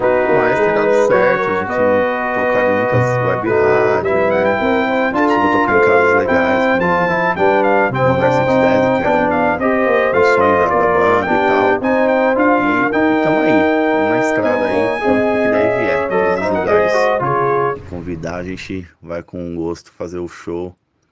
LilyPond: <<
  \new Staff \with { instrumentName = "trumpet" } { \time 4/4 \tempo 4 = 108 b'2 cis''4 dis''4~ | dis''2~ dis''16 b'4 e''8 fis''16 | g''4~ g''16 a''16 ais''8. f''4 g''8.~ | g''16 a''4 g''8 f''8 g''4.~ g''16~ |
g''8. f''8 dis''4 f''8 dis''8 d''8.~ | d''16 g''4 gis''8 g''8 f''4 g''8.~ | g''2 gis''2 | e''4 dis''8 e''16 fis''16 dis''4 cis''4 | }
  \new Staff \with { instrumentName = "horn" } { \time 4/4 fis'4 gis'8 b'4 ais'8 b'4~ | b'2~ b'16 fis'4 b'8.~ | b'16 ais'8 c''8 a'8 ais'8 c''4.~ c''16~ | c''4~ c''16 b'4 c''4.~ c''16~ |
c''16 d''4 c''2 ais'8.~ | ais'16 g'4 c''4. ais'4~ ais'16~ | ais'2 c''16 b'16 cis''8 dis''4~ | dis''8 cis''4 c''16 ais'16 c''4 gis'4 | }
  \new Staff \with { instrumentName = "trombone" } { \time 4/4 dis'2 fis'2~ | fis'2~ fis'16 dis'4 e'8.~ | e'4~ e'16 f'2 e'8.~ | e'16 f'8 e'8 d'4 c'8 d'8 dis'8.~ |
dis'16 d'4 g'4 f'4.~ f'16~ | f'16 d'4 dis'4 f'4 dis'8.~ | dis'2. gis'4~ | gis'4 a'8 dis'8 gis'8 fis'8 f'4 | }
  \new Staff \with { instrumentName = "tuba" } { \time 4/4 b8 ais8 gis4 fis4 b4~ | b4~ b16 b,4 a4 g8.~ | g16 c'4 d'4 a4 c'8.~ | c'16 f4 g4 c4 c'8.~ |
c'16 b4 c'8 ais8 a4 ais8.~ | ais16 b4 c'4 d'4 dis'8.~ | dis'2 b8 ais8 c'4 | cis'4 fis4 gis4 cis4 | }
>>